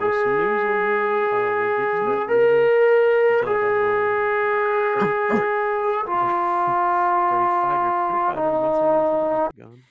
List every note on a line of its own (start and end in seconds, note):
0.00 2.28 G#4
2.28 3.43 A#4
3.45 6.05 G#4
6.06 8.35 F4
8.35 9.50 D#4